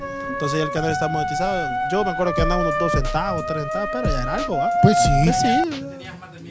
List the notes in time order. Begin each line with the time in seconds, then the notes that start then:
0.00 C#5
0.75 F#5
2.24 D5
3.00 D#5
4.50 F5
5.27 F#5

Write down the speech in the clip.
Entonces ya el canal está monetizado. Yo me acuerdo que andaba unos 2 centavos, 3 centavos, pero ya era algo, ¿va? Pues sí. Pues sí.